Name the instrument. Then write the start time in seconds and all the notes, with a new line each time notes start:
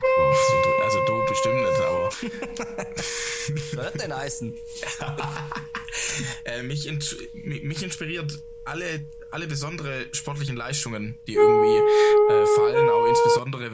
saxophone
0.02 C5
2.13 A#4
11.33 G#4
12.71 A#4